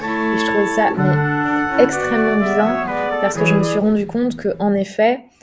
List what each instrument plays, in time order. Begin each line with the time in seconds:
0.00 double bass A3, clarinet E4 A5, trumpet C#5
0.96 double bass D3, clarinet D4 F#5, trumpet A4
1.44 double bass D4
1.68 double bass C#4, clarinet E4
1.91 double bass B3, clarinet F#4, trumpet D5
2.14 double bass A3
2.38 double bass G#3, clarinet B3 E5
2.63 double bass F#3, trumpet C#5
2.87 double bass G#3, trumpet B4, clarinet D5
3.11 trumpet A4
3.33 double bass E3, clarinet E4 C#5, trumpet G#4
3.58 clarinet D5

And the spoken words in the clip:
et je trouvais ça mais extrêmement bien parce que je me suis rendu compte que en effet,